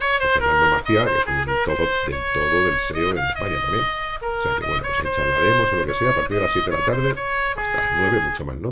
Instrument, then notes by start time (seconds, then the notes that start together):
oboe
0.00 C#5
0.19 C5
0.39 A#4
0.85 D#5
1.05 C5
1.25 G#4
1.46 A#4
1.68 C5
2.11 C#5
2.93 D#5
3.15 F5
3.35 D#5
4.21 A#4
4.61 D#5
4.82 C#5
5.03 C5
5.87 C#5
6.30 D#5
6.70 C#5
6.92 C5
7.15 C#5
7.56 G#4